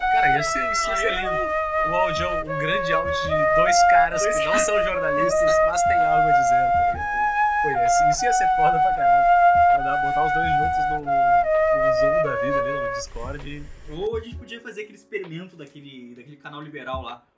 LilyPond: \new Staff \with { instrumentName = "flute" } { \time 4/4 \tempo 4 = 147 fis''4 e''2 dis''4~ | dis''2 cis''2 | dis''4 f''4 dis''2 | cis''4 dis''4 f''2~ |
f''4 gis''2 f''4 | fis''2 f''2 | fis''2. f''4 | dis''2 cis''2 | }